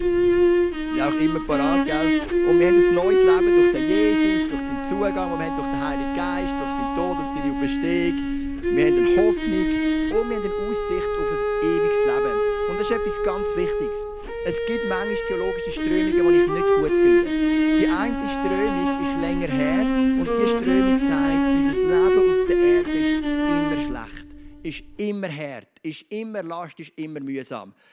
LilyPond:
\new Staff \with { instrumentName = "viola" } { \time 4/4 \tempo 4 = 80 f'4 dis'4 cis'8 dis'8 f'4 | fis'8 f'8 dis'4 cis'2~ | cis'2.~ cis'8 f'8~ | f'8 dis'4 gis'2~ gis'8~ |
gis'2. ais'4~ | ais'4 dis'8 f'8 g'8 f'8 dis'4 | cis'2 c'4 ais8 c'8 | cis'4 fis'4 f'8 dis'8 d'4 | }